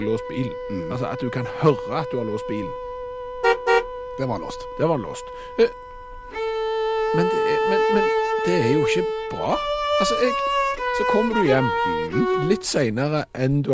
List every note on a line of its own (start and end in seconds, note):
0.00 6.32 B4
6.34 9.50 A4
9.50 10.24 D5
10.24 10.77 C#5
10.77 11.30 B4
11.31 11.44 A#4
11.46 11.56 G#4
11.56 12.09 A#4
12.11 12.64 F#4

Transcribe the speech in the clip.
jeg låst bilen. Altså at du kan høre at du har låst bilen. Det var låst. Der var låst. Eh, Men det er, men, men det er jo ikke bra. Altså, jeg Så kommer du hjem litt seinere enn du